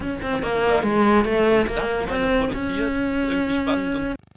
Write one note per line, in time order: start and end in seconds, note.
0.00 0.20 C#4
0.22 0.42 C4
0.42 0.83 A#3
0.83 1.24 G#3
1.24 1.66 A3
1.66 2.08 A#3
2.08 2.50 C4
2.54 4.16 C#4